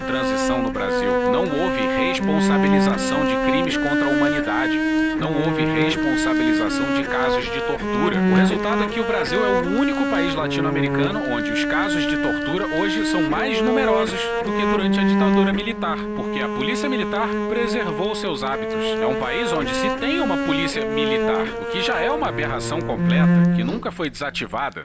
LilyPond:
\new Staff \with { instrumentName = "cello" } { \time 4/4 \tempo 4 = 81 c'4 b4 c'4 g4 | c'4 d'4 dis'4 dis4 | dis'4 cis'8 b8 ais8 gis8 fis8 gis8 | ais8 b8 cis'4 cis4 d'4~ |
d'4 dis'4 a4 ais8 gis8 | g4 gis2.~ | gis4 a4 ais8 c'8 cis'4 | a4 ais4 ais,4 f4 | }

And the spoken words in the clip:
transição no Brasil. Não houve responsabilização de crimes contra a humanidade não houve responsabilização de casos de tortura. O resultado é que o Brasil é o único país latino-americano onde os casos de tortura hoje são mais numerosos do que durante a ditadura militar, porque a polícia militar preservou seus hábitos. É um país onde se tem uma polícia militar, o que já é uma aberração completa, que nunca foi desativada,